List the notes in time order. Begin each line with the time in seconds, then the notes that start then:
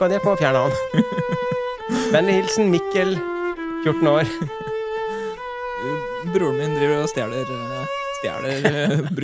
0.00 C5
0.90 B4
1.77 A4
2.68 G4
3.13 F4
3.56 E4
4.47 A4
5.36 B4
6.25 A4
7.14 C#5